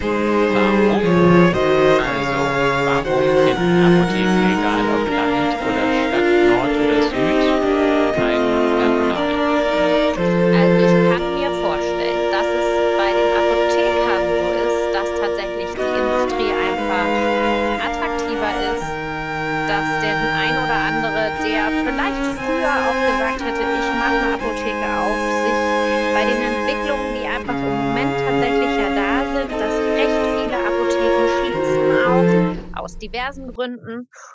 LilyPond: <<
  \new Staff \with { instrumentName = "violin" } { \time 4/4 \tempo 4 = 59 c''4 cis''8 dis''8 f''4 fis''4~ | fis''4 f''2 dis''4~ | dis''4 d''4 c''4 d''4~ | d''2.~ d''8 dis''8 |
f''2 fis''8 g''4.~ | g''2 gis''4 g''4 | gis''2. f''4~ | f''4 dis''4 cis''4 c''4 | }
  \new Staff \with { instrumentName = "violin" } { \time 4/4 gis'4. c''8 cis''4 c''8 ais'8~ | ais'2~ ais'8 a'8 g'4 | f'4 ais'4 a'4 ais'4~ | ais'2.~ ais'8 fis'8~ |
fis'8 b'4 ais'2~ ais'8~ | ais'2 c''4 ais'4 | c''2. gis'4~ | gis'4 a'4 ais'4. a'8 | }
  \new Staff \with { instrumentName = "viola" } { \time 4/4 dis'4 f'8 fis'8 gis'4 fis'8 f'8 | dis'4 d'8 dis'8 f'8 d'8 dis'8 d'8 | c'4 d'8 dis'8 f'2~ | f'2.~ f'8 dis'8~ |
dis'4. d'4 dis'4.~ | dis'2. cis'4 | dis'2. cis'4~ | cis'4 dis'4 f'4 fis'8 f'16 dis'16 | }
  \new Staff \with { instrumentName = "cello" } { \time 4/4 gis8 g8 f8 dis8 cis4 dis8 f8 | fis8 gis8 ais8 c'8 d'8 ais8 c'8 ais8 | a4 ais4 f4 ais4~ | ais2.~ ais8 b8 |
ais8 gis4 ais4 dis4.~ | dis4 dis'8 cis'8 c'4 ais4 | gis2. cis4 | cis'4 c'4 ais4 dis8 f8 | }
>>